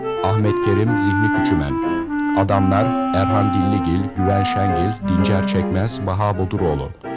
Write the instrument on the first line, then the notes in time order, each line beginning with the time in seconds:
clarinet
0.00 A4
0.43 F4
0.84 D4
1.65 E4
2.05 D4
2.47 C4
4.14 B3
4.98 G3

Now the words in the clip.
Ahmet Kerim Zihni Küçümen Adamlar Erhan Dilligil, Güven Şengil, Dincer Çekmez, Baha Boduroğlu